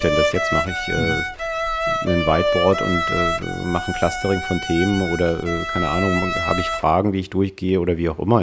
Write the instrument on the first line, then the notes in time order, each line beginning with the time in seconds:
violin
0.00 D5
0.33 E5
0.66 F#5
1.38 E5
2.06 D5
2.72 E5
3.42 F#5
5.45 E5